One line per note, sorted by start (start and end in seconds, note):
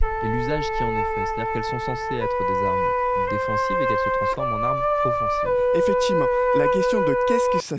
0.01 2.20 A4
2.20 3.26 B4
3.26 4.35 C5
4.37 5.45 D5
5.45 7.60 B4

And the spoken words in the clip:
et l'usage qui en est fait. C'est-à-dire qu'elles sont censées être des armes défensives et qu'elles se transforment en armes offensives. Effectivement, la question de qu'est-ce que ça